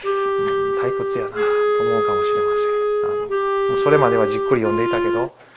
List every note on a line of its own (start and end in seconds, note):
0.03 1.33 G4
1.33 3.28 G#4
3.28 4.60 G4
4.61 5.27 F4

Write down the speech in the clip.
うん、退屈やなと思うかもしれません。あのもうそれまではじっくり読んでいたけど